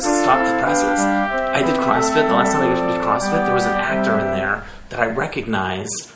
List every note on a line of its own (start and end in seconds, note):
0.00 0.30 D4
0.00 0.33 F4
0.00 0.66 A4
0.00 1.27 F5
0.30 0.62 C4
0.30 0.63 E4
0.62 0.94 B3
0.62 1.27 D4
0.62 1.93 G4
0.96 1.28 G3
1.27 1.61 C4
1.27 3.22 C4
1.27 2.55 E5
1.61 1.92 B3
1.93 2.26 A3
1.93 3.19 A4
2.27 2.55 G3
2.55 3.19 F3
2.55 3.84 D5
3.19 3.85 G3
3.19 3.85 B3
3.19 4.47 G4
3.84 4.50 C3
3.84 4.49 G3
3.84 4.48 E5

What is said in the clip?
stop the presses. I did CrossFit. The last time I did CrossFit, there was an actor in there that I recognized